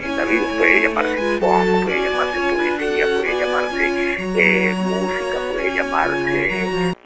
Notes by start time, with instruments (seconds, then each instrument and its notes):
0.00 cello C#4, viola E4, violin C#5 G#5
0.26 cello B3
0.50 cello A3
0.95 viola D#4, violin B4 F#5
1.16 cello G#3, viola F4, violin G#5
1.40 cello F#3, viola F#4, violin A4 A5
1.87 cello C#4, violin D5 G#5
2.11 cello B3
2.32 cello C#4, viola F4, violin C#5
2.55 cello D4, violin B4
2.77 viola F#4, violin A4 F#5
3.02 cello C#4
3.25 cello B3, violin D5 G#5
3.70 cello C#4, viola F4, violin C#5
4.17 cello F#3, viola F#4, violin A#5
5.10 cello A#3
5.33 cello B3
5.57 cello C#4, violin G#5
6.02 cello C#3, viola F4
6.48 cello F#3, viola F#4, violin A#5
6.72 cello F3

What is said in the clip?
en la vida. Puede llamarse punk, puede llamarse poesía, puede llamarse eh, música, puede llamarse